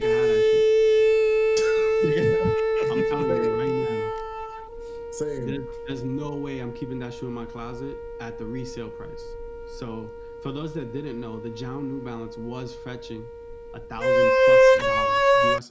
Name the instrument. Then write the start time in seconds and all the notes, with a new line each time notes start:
violin
0.00 A4
4.68 A#4
14.01 C5
14.81 C#5